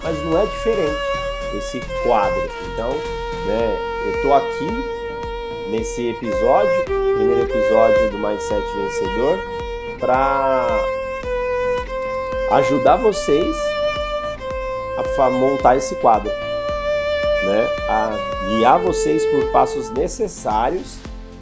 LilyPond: \new Staff \with { instrumentName = "violin" } { \time 4/4 \tempo 4 = 96 cis''2. c''4 | ais'1~ | ais'2 c''4 g'4 | c''4 ais'2. |
c''2 b'4 c''4~ | c''4 d''2 c''4~ | c''2 d''2~ | d''4 cis''4 a'2 | }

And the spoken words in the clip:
Mas não é diferente esse quadro. Então, né, eu tô aqui nesse episódio, primeiro episódio do Mindset Vencedor, para ajudar vocês a montar esse quadro, né? A guiar vocês por passos necessários,